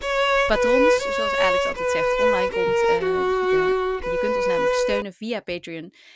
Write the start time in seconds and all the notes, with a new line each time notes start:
0.01 C#5
0.53 B4
0.99 C#5
1.75 B4
2.51 A#4
3.00 F#4
4.02 B4